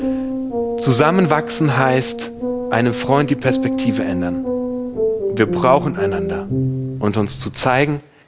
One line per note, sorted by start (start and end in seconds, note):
0.00 0.50 C4
0.50 2.40 A#3
2.40 3.41 B3
3.43 4.43 C4
4.43 4.94 B3
4.95 5.19 A3
5.19 5.44 G3
5.46 5.96 F3
5.96 6.47 G3
6.49 7.00 C3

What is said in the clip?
Zusammenwachsen heißt, einem Freund die Perspektive ändern. Wir brauchen einander und uns zu zeigen,